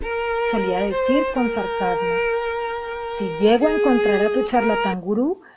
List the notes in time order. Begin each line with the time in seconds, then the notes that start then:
0.02 A#4
0.90 C5
1.34 A#4
3.59 G#4
4.53 A#4